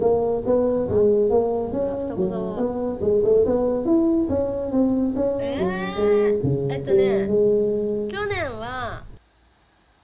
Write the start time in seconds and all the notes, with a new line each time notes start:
0.00 A#3
0.46 B3
0.89 G#3
1.30 A#3
1.72 C#4
2.16 F#3
2.56 B3
3.01 G#3
3.23 A3
3.45 B3
3.85 E4
4.29 C#4
4.71 C4
5.15 C#4
5.58 F#3
5.96 G#3
6.43 C#3
6.89 G3
7.27 G#3